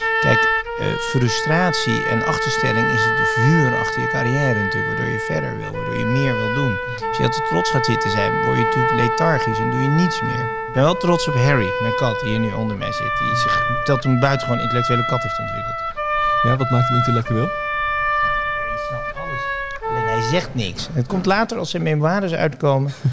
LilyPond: \new Staff \with { instrumentName = "oboe" } { \time 4/4 \tempo 4 = 94 a'4 ais'4 a'2~ | a'1~ | a'4 b'2 a'4~ | a'1~ |
a'4 b'2. | d''2 e''2~ | e''4 d''4 e''4 d''4~ | d''2 cis''4 a'4 | }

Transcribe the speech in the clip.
Kijk, eh, frustratie en achterstelling is het vuur achter je carrière natuurlijk, waardoor je verder wil, waardoor je meer wil doen. Als je heel te trots gaat zitten zijn, word je natuurlijk lethargisch en doe je niets meer. Ik ben wel trots op Harry, mijn kat, die hier nu onder mij zit. Die zich dat een buitengewoon intellectuele kat heeft ontwikkeld. Ja, wat maakt hem intellectueel? Harry snapt alles. Alleen hij zegt niks. Het komt later als zijn memoires uitkomen.